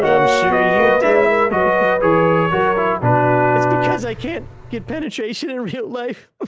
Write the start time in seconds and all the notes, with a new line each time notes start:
0.00 A#3 F#4 C#5 F#5
0.49 B3 B4 D#5
0.78 A#3
1.00 G#3 E4 E5
1.28 A#4
1.50 F#3 F#4 B4 D#5
2.00 E3 G#4 C#5
2.51 F#3 F#4 A#4
2.76 E4
2.99 B2 D4 F#4 B4